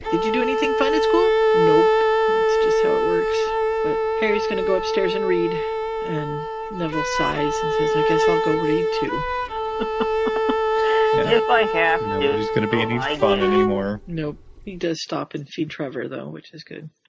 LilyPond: \new Staff \with { instrumentName = "violin" } { \time 4/4 \tempo 4 = 139 a'1~ | a'1~ | a'1~ | a'1 |
b'4 a'2.~ | a'4 b'4 a'2~ | a'1~ | a'2~ a'8 g'8 fis'4 | }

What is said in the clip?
Did you do anything fun at school? Nope. It's just how it works. But Harry's gonna go upstairs and read, and Neville sighs and says, I guess I'll go read too. Yeah. If I have to. Nobody's going to be any oh, I fun guess. anymore. Nope. He does stop and feed Trevor, though, which is good.